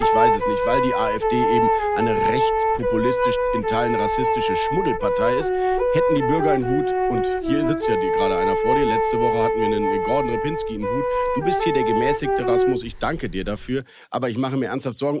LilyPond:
\new Staff \with { instrumentName = "flute" } { \time 4/4 \tempo 4 = 150 a'4 b'2 a'4~ | a'8 gis'8 a'2 b'4~ | b'4 a'2.~ | a'8 b'4 fis'4 b'4 a'8 |
g'8 fis'2 e'4 a'8~ | a'1~ | a'2. b'4~ | b'8 g'8 a'4. g'8 fis'4 | }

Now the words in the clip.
Ich weiß es nicht, weil die AfD eben eine rechtspopulistisch, in Teilen rassistische Schmuddelpartei ist, hätten die Bürger in Wut, und hier sitzt ja gerade einer vor dir, letzte Woche hatten wir einen Gordon Repinski in Wut, du bist hier der gemäßigte Rasmus, ich danke dir dafür aber ich mache mir ernsthaft Sorgen.